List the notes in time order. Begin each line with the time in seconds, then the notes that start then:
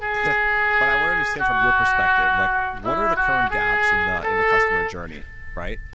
0.00 G#4
1.38 F#4
2.84 E4
3.16 F#4
3.50 G#4
4.23 A4